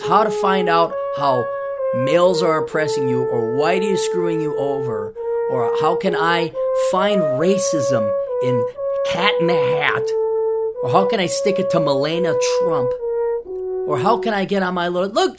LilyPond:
\new Staff \with { instrumentName = "horn" } { \time 4/4 \tempo 4 = 134 gis'2 cis''2 | c''4 ais'4 a'2~ | a'2.~ a'8 ais'8~ | ais'4. gis'8 ais'8 c''4 dis''8~ |
dis''8 cis''2 b'4 cis''8~ | cis''8 b'4. a'2 | b'4 cis''2 b'4~ | b'4 ais'4 fis'2 | }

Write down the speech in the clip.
how to find out how males are oppressing you, or whitey is screwing you over, or how can I find racism in Cat in the Hat, or how can I stick it to Melania Trump, or how can I get on my Lord? Look,